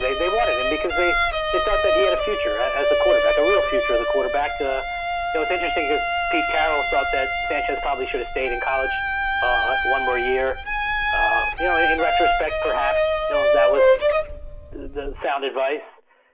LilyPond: \new Staff \with { instrumentName = "violin" } { \time 4/4 \tempo 4 = 135 dis''2 f''4 dis''4~ | dis''4 d''2.~ | d''2 f''2~ | f''1~ |
f''2. g''4~ | g''1 | gis''2 g''4 f''4 | dis''2 d''4 c''8 d''16 dis''16 | }